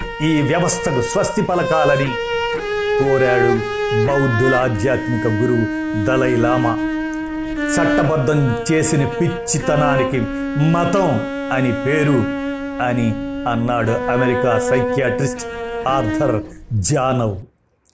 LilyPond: \new Staff \with { instrumentName = "cello" } { \time 4/4 \tempo 4 = 117 ais'2. c''4 | ais'4 gis'4 g'4 gis'4 | f'4 dis'2.~ | dis'2~ dis'8. d'4 ais16~ |
ais2~ ais8. c'4 cis'16~ | cis'1~ | cis'2. b4~ | b2 ais4 dis'4 | }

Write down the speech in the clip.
ఈ వ్యవస్థకు స్వస్తి పలకాలని కోరాడు బౌద్ధుల ఆధ్యాత్మిక గురువు దలై లామా. చట్టబద్ధం చేసిన పిచ్చితనానికి మతం అని పేరు అని అన్నాడు అమెరికా సైకియాట్రిస్ట్ ఆర్థర్ జానవ్.